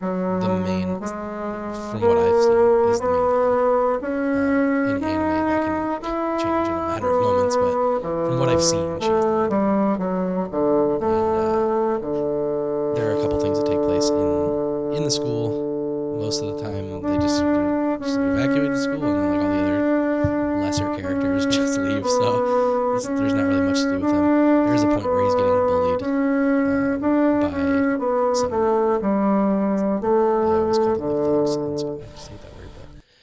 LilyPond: \new Staff \with { instrumentName = "bassoon" } { \time 4/4 \tempo 4 = 60 fis4 gis4 ais4 b4 | cis'4 dis'4 e'4 b4 | e4 a8 g8 fis8 d8 a4 | d1~ |
d4 d'4 cis'4 d'4~ | d'4 cis'4 b4 cis'4 | d'4 b4 cis'4 d'8 cis'8 | b8 a8 g4 a4 d4 | }